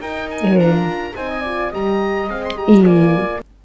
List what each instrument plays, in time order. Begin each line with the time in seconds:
0.00 horn D#4, double bass D#4, flute A#4, oboe G5
0.30 oboe G#5
0.56 double bass D4, horn F4, oboe A#5
1.15 double bass C4, horn D#4, flute C5, oboe G#5
1.28 flute D#5
1.41 horn F4, flute D5
1.69 double bass G3, horn G4, flute D#5, oboe A#5
2.27 double bass G#3, horn C4, oboe F5
2.44 oboe C6
2.55 horn G4, oboe A#5
2.69 horn F4
2.84 double bass A#3, flute D5, oboe G#5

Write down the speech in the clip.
Eh, y,